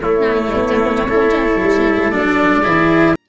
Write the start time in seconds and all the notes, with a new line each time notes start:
0.00 A3 E4 C#5
0.53 B3
1.07 A3 E4 A4
1.62 G3
2.10 F#3 D4 D5
2.62 E3 E4 G#4